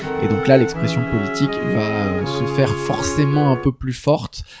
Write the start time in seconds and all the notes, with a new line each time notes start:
0.00 D#3 C4 A4 F#5
0.72 E3 C#4 G#4 E5
1.11 F#3
1.47 G#3 D#5
1.84 C4
2.21 C#3 F4 C#5
2.94 C#4
3.31 B3